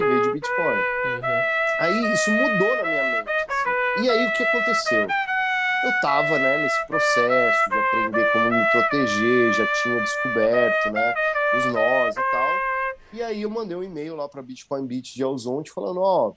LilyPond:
\new Staff \with { instrumentName = "trumpet" } { \time 4/4 \tempo 4 = 148 gis'4 b'2 e''4~ | e''4 dis''2 e''4 | dis''8 cis''8 b'4 e''2 | dis''8 g''8 fis''2 e''4~ |
e''4 d''4 e''4 c''4 | d''4 e''4 d''2~ | d''2 dis''4 f''8 dis''8 | d''4 dis''4 c''2 | }